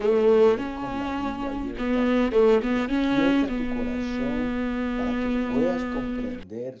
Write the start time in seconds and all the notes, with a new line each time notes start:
0.00 A3
0.57 C#4
1.78 B3
2.31 A3
2.62 B3
2.88 C#4
3.48 B3